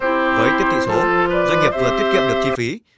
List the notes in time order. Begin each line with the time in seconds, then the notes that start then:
0.00 C4 E4 G4 C5
0.86 F3 F4 A4
1.29 B4 D5
1.71 C4 G4 C5 E5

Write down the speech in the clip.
Với tiếp thị số, doanh nghiệp vừa tiết kiệm được chi phí,